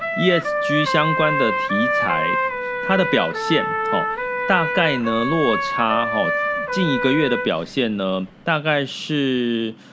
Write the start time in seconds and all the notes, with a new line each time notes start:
0.00 E5
0.44 D5
0.85 C5
1.69 D5
2.08 C5
2.49 B4
3.34 A4
4.16 B4
5.03 C#5
5.88 D5
6.67 B4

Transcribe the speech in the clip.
ESG 相关的题材，它的表现哈，大概呢落差哈，近一个月的表现呢，大概是